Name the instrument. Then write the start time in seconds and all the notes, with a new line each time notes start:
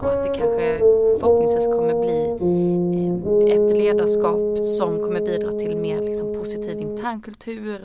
tuba
0.01 C#4
0.39 A#3
0.78 A3
1.22 A#3
2.40 F3
3.24 G#3